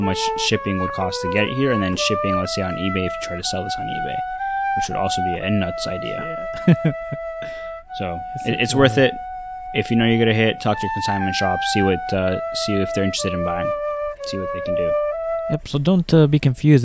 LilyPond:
\new Staff \with { instrumentName = "flute" } { \time 4/4 \tempo 4 = 123 a'4 cis''4 b'4 cis''4 | d''4 e''2 fis''4~ | fis''4 g''4 fis''4 e''4~ | e''1 |
fis''1~ | fis''2 a''4 g''4~ | g''8 fis''8 e''2 d''4~ | d''4 cis''4 d''4 e''4 | }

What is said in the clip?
much shipping would cost to get it here, and then shipping, let's say on eBay, if you try to sell this on eBay, which would also be a nuts idea. Yeah. So Yes, it, it it's worth it. If you know you're gonna hit, talk to your consignment shop, see what, uh, see if they're interested in buying, see what they can do. Yep. So don't uh, be confused